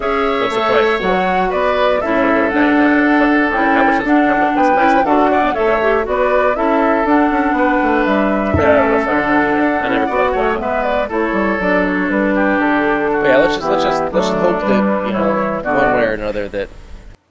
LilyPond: <<
  \new Staff \with { instrumentName = "flute" } { \time 4/4 \tempo 4 = 119 e''2 fis''4 d''4 | e''4 fis''2 g''4 | fis''4 g''4 fis''4 e''4 | d''4 e''4 fis''2 |
e''2 fis''2~ | fis''4 e''8 d''8 cis''4 d''8 cis''8 | b'4 a'2 g'4 | a'4 b'4 cis''4 d''4 | }
  \new Staff \with { instrumentName = "oboe" } { \time 4/4 cis''2. b'4 | a'1~ | a'4 b'4 a'8 d''8 cis''4 | b'4 a'2 b'4~ |
b'4 a'2. | d''8 cis''8 b'4 a'2~ | a'8 g'4. fis'4 e'4 | d'2 e'4 fis'4 | }
  \new Staff \with { instrumentName = "clarinet" } { \time 4/4 gis'4 a'4 fis'2 | e'4 d'2 e'4 | d'4. e'8 fis'8. b16 a'8 g'8 | fis'4 e'4 d'2~ |
d'4 cis'4 d'4. e'8 | fis'4 b4 e'4 d'4~ | d'2. b4 | a4 g2 b4 | }
  \new Staff \with { instrumentName = "bassoon" } { \time 4/4 cis'4 a4 fis4 b4 | cis'4 d'2 cis'4 | d'4 b8 cis'8 d'4 a4 | b4 cis'4 d'8 cis'8 b8 a8 |
g4 a4 d4 d'8 cis'8 | b8 a8 gis4 a8 g8 fis4 | g4 d2 e4 | fis4 g4 e4 d4 | }
>>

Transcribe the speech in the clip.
Well, so probably four if you want to go to ninety nine or fucking hundred. How much is how much? What's the max level on WoW? You know? Fuck no. Yeah, I don't know if I can know either. I never played WoW. Never got into that shit. But yeah, let's just let's just let's just hope that you know one way or another that